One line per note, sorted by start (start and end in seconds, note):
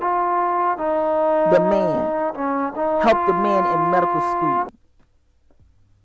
0.00 0.78 F4
0.78 2.33 D#4
2.34 2.73 C#4
2.75 3.10 D#4
3.10 4.66 F4